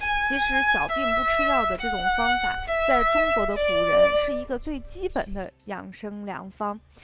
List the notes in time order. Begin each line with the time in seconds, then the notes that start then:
0.00 G#5
0.88 E5
1.79 F#5
2.67 E5
3.56 D5